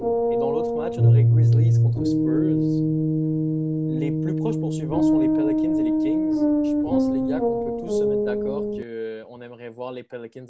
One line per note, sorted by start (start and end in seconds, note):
0.00 0.97 A#3
0.97 1.95 A#2
1.96 4.91 D#3
4.92 6.36 D#4
6.36 6.85 D4
6.89 7.38 C4
7.38 7.86 A#3
7.86 8.83 G#3